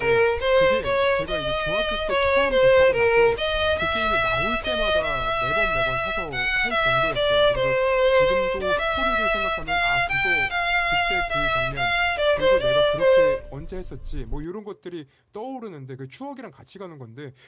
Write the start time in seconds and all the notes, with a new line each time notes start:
0.00 A#4
0.40 C5
0.83 C#5
1.27 D#5
2.09 C#5
2.50 C5
2.92 A#4
3.37 D#5
3.78 E5
4.64 D#5
5.03 E5
6.32 F#5
6.70 E5
7.15 D5
7.55 C5
8.61 D5
8.78 E5
9.67 F5
10.08 G5
10.50 F5
11.29 E5
11.76 F5
12.17 D5
12.40 C5
12.60 D5
12.98 C5